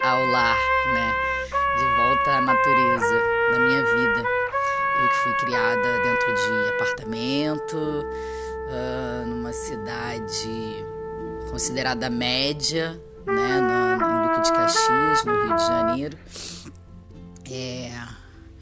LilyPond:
\new Staff \with { instrumentName = "trumpet" } { \time 4/4 \tempo 4 = 120 c''2. cis''4~ | cis''4 c''4 ais'2~ | ais'8 b'8 cis''2 b'4~ | b'2 a'2~ |
a'1~ | a'1~ | a'2~ a'8 g'8 fis'4 | e'4. a'4 gis'8 e'4 | }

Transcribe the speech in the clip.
ao lar, né? De volta à natureza na minha vida. Eu que fui criada dentro de apartamento, uh, numa cidade considerada média, né? Em Duque de Caxias, no Rio de Janeiro. É.